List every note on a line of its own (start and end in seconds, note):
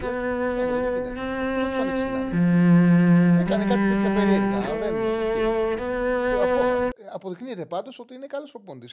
0.01 1.16 B3
1.16 2.31 C4
2.32 3.46 F3
3.46 4.61 G3
4.66 5.77 A3
5.77 6.92 B3